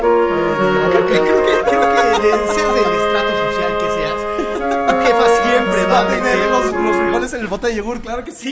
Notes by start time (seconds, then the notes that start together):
0.00 A#3 F4 A#4 C#5
0.29 G#3
0.56 F#3 F#4
0.82 F3
1.09 D#3 D#5
1.37 C5
1.62 C#3 G#4 C#5 F5
2.16 G#3 C5 D#5
4.57 C#4 C#5 F5
4.85 C4
5.09 A#3 A#4
5.40 G#3
5.64 F#3 D#5
6.17 G#3 G#4 C5
6.58 F#4
6.70 C#3 F4 G#4 C#5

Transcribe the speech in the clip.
eh, de llevar Creo la- que, creo que, creo que de- seas del estrato social que seas, tu jefa siempre va, va a tener los, los frijoles en el bote de yogur, claro que sí.